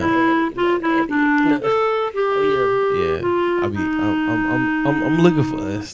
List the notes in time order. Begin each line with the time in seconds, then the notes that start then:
0.00 E4
0.55 F4
0.80 E4
1.07 D4
1.60 A4
2.13 G4
3.19 F4
3.72 D#4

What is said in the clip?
got added. Anybody got added yet? Look. Oh yeah. yeah, I be, I'm, I'm, I'm, I'm, I'm looking for us.